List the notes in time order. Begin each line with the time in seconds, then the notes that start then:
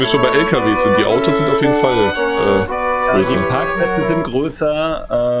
0.00 A3 E4 C#5
0.52 B3 F#4 B4 D5
1.08 C#4 E4 A4 E5
1.60 D4 F#5
1.89 B4
2.14 A#3 C#4 C#5
2.67 B3 F#4 B4 D5
3.20 E3 G4 C#5
3.74 F#3 F#4 A#4
4.02 E4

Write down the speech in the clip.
wir schon bei LKWs sind, die Autos sind auf jeden Fall äh, größer. die Parkplätze sind größer.